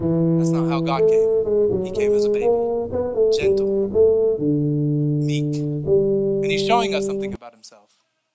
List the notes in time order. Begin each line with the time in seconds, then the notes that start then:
0.00 E3
0.96 A3
1.44 G#3
1.71 F#3
1.94 G#3
2.41 A#3
2.92 B3
3.14 A3
3.41 G3
3.93 A3
4.38 D3
5.86 G3